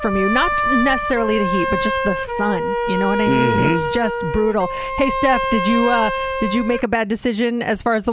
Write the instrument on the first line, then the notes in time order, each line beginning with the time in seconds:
oboe
0.00 D5
1.14 C5
2.27 A#4
4.58 C5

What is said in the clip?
from you. Not necessarily the heat, but just the sun. You know what I mean? Mm-hmm. It's just brutal. Hey, Steph, did you uh, did you make a bad decision as far as the